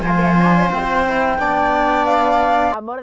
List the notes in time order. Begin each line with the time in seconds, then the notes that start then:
0.00 F3 F4 C5 G#5
0.71 C4 G5
1.07 E4
1.38 B3 D4 D5
2.05 F5